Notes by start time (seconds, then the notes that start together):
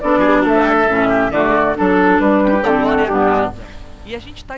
0.00 B3 D4 A4 D5
0.19 G#4
0.44 A3 A4 E5
0.87 A2 C#4
1.08 G4
1.31 D3 A3 F#4 D5
1.75 F#3 D4 A4
2.19 G3 D4 B4
2.42 G4
2.63 D3 C4 A4
2.87 F#4
3.05 G2 B3 D4 G4